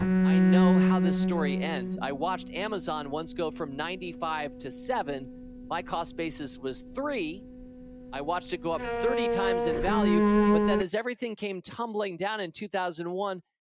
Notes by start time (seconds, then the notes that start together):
0.00 F#3
1.95 B3
8.83 A#3
9.87 G#3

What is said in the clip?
I know how this story ends. I watched Amazon once go from 95 to 7. My cost basis was 3. I watched it go up 30 times in value, but then as everything came tumbling down in 2001,